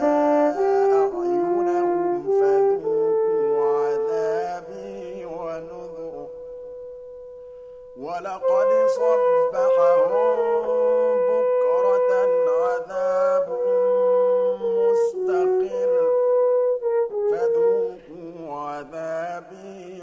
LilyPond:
\new Staff \with { instrumentName = "horn" } { \time 4/4 \tempo 4 = 107 d'4 g'4 f'2 | g'4 a'2. | b'1~ | b'2. c''4 |
b'4 c''4 b'8 ais'8 b'4~ | b'2. cis''4 | b'2 ais'4 fis'4 | b'2 ais'8 gis'8 ais'4 | }